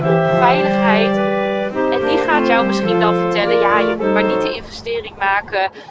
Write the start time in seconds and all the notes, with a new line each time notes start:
0.00 E3 G4 C5 E5
0.29 F3
0.56 G3 D5
1.15 B4
1.70 C4 D#4 G4 C5
2.00 A#3 D4
2.27 A3 C4 F4
2.56 G3 G4
2.82 F3 F4 A4
3.40 A#3 A#4 D5
3.73 A3
3.97 G3 D#4 A4 C5
4.25 F#3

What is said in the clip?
op veiligheid. En die gaat jou misschien dan vertellen: ja, je moet maar niet de investering maken,